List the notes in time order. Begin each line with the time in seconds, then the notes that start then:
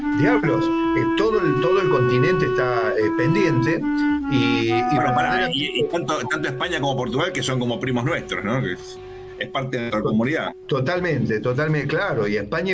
0.00 D4
0.43 E4
1.29 F#4
2.97 E4
3.78 D4
4.20 C#4
4.66 B3
5.51 F#4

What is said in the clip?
diablos, todo, el, todo el continente está pendiente y, bueno, pará, y, tanto, España como Portugal, que son como primos nuestros, ¿no? Que es, parte de nuestra comunidad. Totalmente, totalmente claro, y España